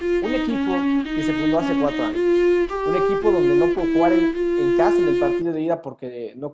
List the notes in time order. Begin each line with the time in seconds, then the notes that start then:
0.00 F4
0.23 D#4
0.49 C#4
1.05 D#4
1.59 C#4
1.87 D#4
2.13 F4
2.69 G4
3.21 F4
3.79 E4
4.33 F4